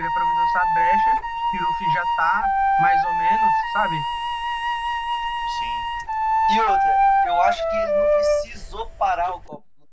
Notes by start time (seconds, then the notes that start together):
0.00 A#5
0.58 A5
1.21 A#5
2.41 G5
3.02 A5
3.62 A#5
6.06 A5
6.66 G5
7.25 F5
7.56 E5
7.86 D5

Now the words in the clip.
Ele aproveitou essa brecha, que o Ruff já tá, mais ou menos, sabe? Sim. E outra, eu acho que ele não precisou parar o golpe.